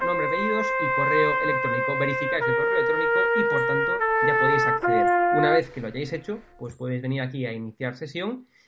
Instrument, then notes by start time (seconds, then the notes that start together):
trumpet
0.00 C5
2.40 A#4
3.99 A4
4.83 F4